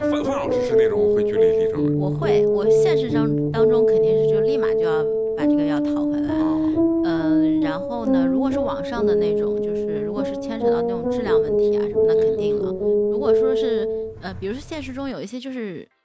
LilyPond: \new Staff \with { instrumentName = "tuba" } { \time 4/4 \tempo 4 = 136 d'8 cis'8 b8 a8 gis4 a4 | d4 gis4 a4 d4 | a1~ | a16 d'2 dis'4 e'8.~ |
e'16 dis'4 cis'4 c'4 cis'8.~ | cis'16 gis2~ gis8. cis'4 | ais4 b8 a8 gis4 a4 | gis8 fis8 gis4 a2 | }